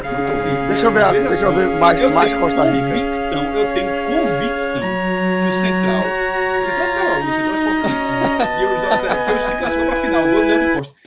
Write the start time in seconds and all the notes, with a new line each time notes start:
0.00 C#3 C#4 G#4 F5
1.21 C#4
3.63 G#4 C#5
4.81 F#3 F#4 A#5
6.03 F#4
6.63 F4
7.21 D#4 D#5
7.81 C#4
8.41 B3 A5
9.04 G#5
9.58 E4
9.65 B4